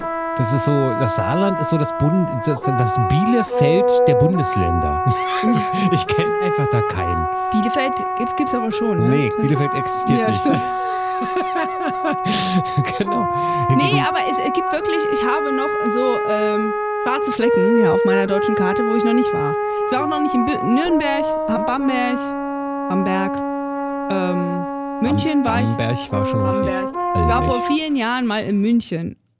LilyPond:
\new Staff \with { instrumentName = "trombone" } { \time 4/4 \tempo 4 = 69 e'2. fis'4 | b4 fis'2 gis'4 | fis'2 gis'4 fis'4~ | fis'2. f'4 |
fis'4 gis'2. | ais'4 gis'2 fis'4 | dis'4 cis'2.~ | cis'2 c'4 f'4 | }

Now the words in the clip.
das ist so, das Saarland ist so das Bund, das, das Bielefeld der Bundesländer. ich kenne einfach da keinen. Bielefeld gibt es aber schon, ne? Nee, Bielefeld existiert Ja, nicht. stimmt. genau. Nee, Hingegen- aber es, es gibt wirklich, ich habe noch so ähm, schwarze Flecken ja, auf meiner deutschen Karte, wo ich noch nicht war. Ich war auch noch nicht in Bü- Nürnberg, Bamberg, Bamberg, ähm, München war ich. Bamberg war schon Bamberg. richtig. Ich war vor vielen Jahren mal in München.